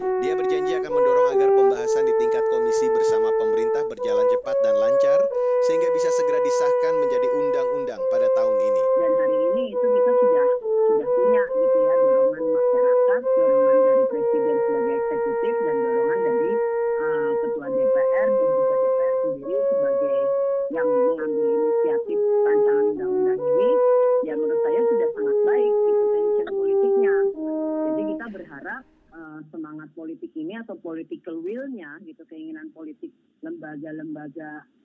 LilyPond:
\new Staff \with { instrumentName = "horn" } { \time 4/4 \tempo 4 = 68 fis'4 b'8 g'8 a'2~ | a'8 b'8 cis''4 b'2~ | b'4 c''2 b'4 | a'8 b'8 c''4 b'4 c''4 |
ais'1 | c''2 cis''4. b'8 | ais'4 gis'4 fis'8 b'4 ais'8~ | ais'8 gis'4. g'4 dis'4 | }